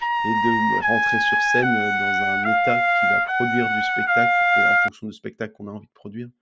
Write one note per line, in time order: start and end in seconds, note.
0.00 0.81 A#5
0.81 1.62 G#5
1.62 2.44 F#5
2.44 3.27 F5
3.27 4.07 F#5
4.07 4.88 F5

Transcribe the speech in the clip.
et de rentrer sur scène euh, dans un état qui va produire du spectacle et en fonction du spectacle qu'on a envie de produire.